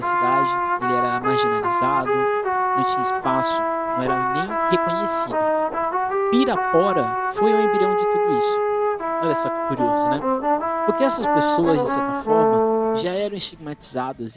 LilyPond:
\new Staff \with { instrumentName = "trombone" } { \time 4/4 \tempo 4 = 147 f'2 fis'4 gis'4 | f'4 gis'4 fis'2 | e'2 fis'4 e'4~ | e'4 dis'4 e'8 fis'8 g'4 |
fis'2 gis'2~ | gis'2 e'2 | d'4 c'8 d'8 e'4. d'8~ | d'8 cis'16 b16 cis'4 a2 | }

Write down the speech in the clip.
cidade, ele era marginalizado, não tinha espaço, não era nem reconhecido. Pirapora foi o embrião de tudo isso. Olha só que curioso, né? Porque essas pessoas, de certa forma, já eram estigmatizadas